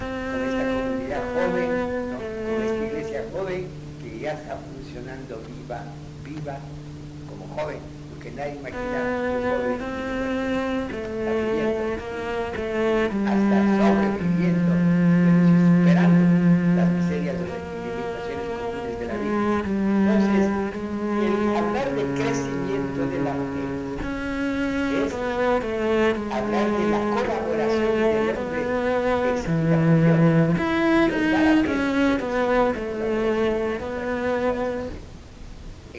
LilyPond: \new Staff \with { instrumentName = "cello" } { \time 4/4 \tempo 4 = 55 c'4 b4 a4 d4~ | d1 | b4 c'4 a4 ais8 a8 | g4 f2. |
ais4. gis8 g4 gis4 | cis2 cis'4 b8 a8 | gis4 a4 b4 e4 | e'8 dis'8 cis'8 b8 a4 b4 | }